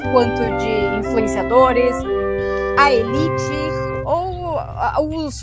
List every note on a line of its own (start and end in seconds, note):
0.00 1.03 B3
0.00 1.02 D4
0.00 1.53 G4
0.00 0.50 G5
0.50 1.01 F5
1.02 2.04 C4
1.02 1.53 E4
1.02 2.04 E5
1.54 2.03 F4
1.54 2.05 C5
2.03 3.06 G3
2.03 4.06 G4
2.03 3.09 B4
2.03 3.06 D5
3.06 4.10 C3
3.06 4.08 C5
3.06 4.11 C5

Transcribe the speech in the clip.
quanto de influenciadores, a elite, ou os